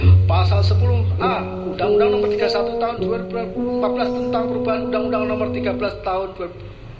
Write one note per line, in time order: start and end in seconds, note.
0.00 1.18 F#2
1.20 1.79 F#3
1.81 2.38 G#3
2.38 2.97 A#3
2.98 3.55 F#3
3.55 5.88 B3